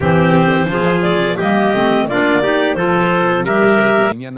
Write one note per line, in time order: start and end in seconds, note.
0.00 0.67 E3
0.00 0.68 C4
0.00 0.69 G4
0.00 1.02 C5
0.67 1.36 F3
0.67 1.37 F4
0.73 1.36 G#4
1.02 1.37 D5
1.36 1.73 G3
1.36 1.74 A#3
1.36 2.05 G4
1.36 2.07 D#5
1.73 2.08 A3
1.73 2.08 C4
2.08 2.75 A#3
2.08 2.42 D4
2.08 2.42 F4
2.08 2.75 D5
2.42 2.76 D#4
2.42 2.77 G4
2.75 3.44 F3
2.75 3.44 F4
2.75 3.45 A4
2.75 3.44 C5
3.44 4.12 G3
3.44 4.12 G4
3.44 4.12 A#4
3.44 4.12 E5